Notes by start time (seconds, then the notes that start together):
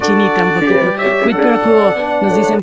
0.00 D4 F#4 A4 D5
0.63 G3 G4 B4
0.97 C#5 E5
1.29 D4 A4 D5 F#5
1.63 C#4
1.95 B3 D4
2.27 A3 C#5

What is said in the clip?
chinita un poquito. Sí, es, es, es, nos dicen